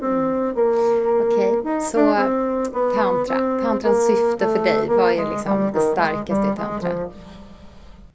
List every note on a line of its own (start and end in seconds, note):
0.00 0.54 C4
0.54 1.63 A#3
1.63 1.90 D#4
1.95 2.16 D4
2.16 2.70 C4
2.73 3.27 B3
3.27 3.81 C4
3.83 4.37 A#3
4.39 4.87 A3
4.87 5.14 A#3
5.16 5.44 G#3
5.45 5.72 G3
5.72 5.96 D#3
5.96 6.24 G#3
6.29 6.56 G3
6.56 6.81 G#3
6.81 7.08 F3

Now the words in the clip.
Mm. Okej, så tantra. Tantrans syfte för dig, vad är liksom det starkaste i tantra?